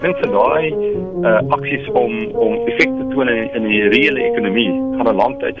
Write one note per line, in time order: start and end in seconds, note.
0.00 0.23 C#4
0.24 0.47 B3
0.48 0.70 A#3
0.70 0.93 G#3
0.94 1.14 F#3
1.14 1.37 F3
1.39 1.86 C#3
1.86 2.32 G#3
2.34 2.79 A#3
2.79 3.25 C4
3.25 3.71 C#4
3.71 4.18 G#3
4.18 4.63 A#3
4.63 5.09 C4
5.09 5.56 C#4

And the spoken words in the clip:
dink vir daai uh aksies om om effekte te toon in, in die reële ekonomie gaan 'n lang tyd